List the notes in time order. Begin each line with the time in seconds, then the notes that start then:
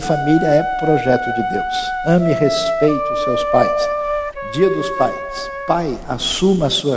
0.00 F#5
2.18 E5
2.87 D5
4.34 C#5